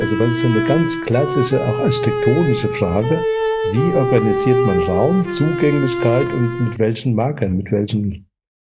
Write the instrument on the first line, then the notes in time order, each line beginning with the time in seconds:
violin
0.00 E4
1.12 F#4
1.50 G#4
3.02 A4
3.75 G4
5.24 F4